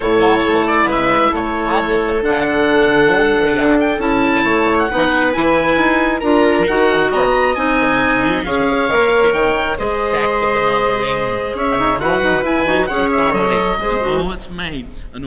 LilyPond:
<<
  \new Staff \with { instrumentName = "oboe" } { \time 4/4 \tempo 4 = 135 cis''4. d''8 e''4 cis''4~ | cis''4 fis''2.~ | fis''8 g''8 a''4.~ a''16 fis''4~ fis''16 | gis''2 ais''4 fis''4 |
ais''4 gis''2 f''4~ | f''4 g''4 dis''2~ | dis''2 e''4 fis''4 | gis''4 fis''8 e''8 dis''2 | }
  \new Staff \with { instrumentName = "viola" } { \time 4/4 a'2 b'4 a'4~ | a'1~ | a'2 cis''4 b'4~ | b'2 ais'2 |
dis''2. cis''4~ | cis''2 c''2~ | c''2 cis''4 b'4~ | b'4 cis''2 c''4 | }
  \new Staff \with { instrumentName = "clarinet" } { \time 4/4 e'1~ | e'4 d'2.~ | d'4 e'2 dis'4 | e'2 f'4 fis'4~ |
fis'4 dis'2 gis'4 | ais'2 gis'2~ | gis'2. fis'4 | e'8 fis'8 gis'4 a'4 gis'8 fis'8 | }
  \new Staff \with { instrumentName = "bassoon" } { \time 4/4 a,4 a4 gis4 a4~ | a4 d2. | d'4 cis'4 a4 b4 | e4 dis'4 d'4 dis'4 |
b4 c'2 cis'4 | ais4 dis4 gis2~ | gis2 cis'8 dis'8 e'8 dis'8 | e'8 dis'8 cis'4 fis4 gis4 | }
>>